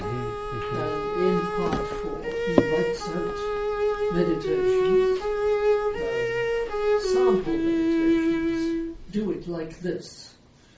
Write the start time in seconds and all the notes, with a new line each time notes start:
0.00 G#4
2.23 A#4
3.00 G#4
4.43 F#4
5.20 G#4
5.94 A#4
6.69 G#4
7.03 F#4
7.46 E4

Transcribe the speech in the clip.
Mm-hmm. And in part four, he writes out meditations, um, sample meditations, do it like this.